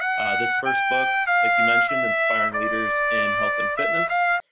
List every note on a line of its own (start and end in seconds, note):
0.00 0.62 F#5
0.64 1.26 G5
1.26 1.88 F5
1.88 2.51 E5
2.53 3.76 D5
3.76 4.07 E5
4.09 4.40 F5